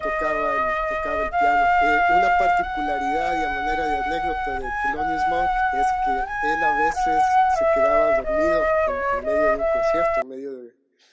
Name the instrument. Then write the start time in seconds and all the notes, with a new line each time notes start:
flute
0.00 D#5
1.31 F5
2.62 F#5
4.62 G#5
4.95 F#5
6.26 G#5
6.94 F#5
7.55 E5
8.23 D#5
8.87 C#5
9.23 D#5
9.58 E5